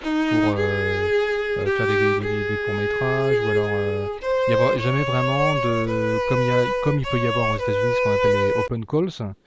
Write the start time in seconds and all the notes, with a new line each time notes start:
0.03 D#4
0.56 G#4
1.65 G4
2.23 G#4
4.22 C5
4.77 C#5
5.86 B4
7.03 C#5
7.59 B4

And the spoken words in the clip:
pour euh, faire des, des, courts métrages ou alors il euh, y a jamais vraiment de comme il y a comme il peut y avoir aux États-Unis ce qu'on appelle les open calls